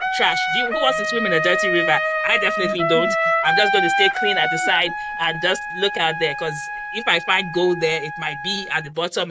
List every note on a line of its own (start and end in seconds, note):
0.00 0.69 F#5
0.70 2.77 D#5
2.78 3.44 E5
3.44 4.13 G5
4.14 4.82 F#5
4.82 8.93 G#5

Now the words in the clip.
Trash. Do you, who wants to swim in a dirty river? I definitely don't. I'm just going to stay clean at the side and just look out there because if I find gold there, it might be at the bottom.